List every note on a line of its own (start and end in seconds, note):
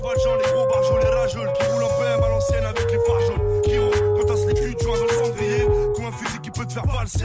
0.00 1.35 C5
1.36 2.71 C#5
2.72 3.36 A#4
3.36 4.70 G#4
4.73 5.35 A#4
5.35 6.02 G#4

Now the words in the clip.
valjean, les gros barjols, les rageux, qui roulent en PM l'ancienne avec les phares jaunes. Kiro, quand t'as slip, tu joins dans le cendrier. Coup un fusil qui peut te faire valser